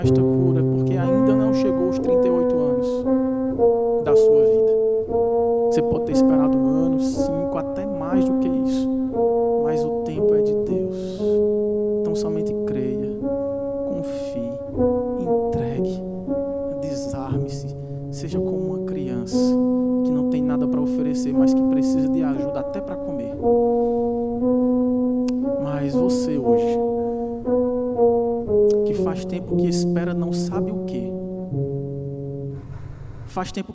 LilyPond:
\new Staff \with { instrumentName = "tuba" } { \time 4/4 \tempo 4 = 59 c4 c'4 b4 c'8 ais8 | a4 ais4 c'4 cis'4 | c'4 ais4 gis8 fis8 gis4~ | gis4 cis'4. b8 ais8 fis8 |
cis'4 cis4 fis4 b4~ | b4 c'4 cis'4 ais4 | b4 cis'8 b8 ais4 b8 ais8 | gis8 fis8 f4 fis4 cis4 | }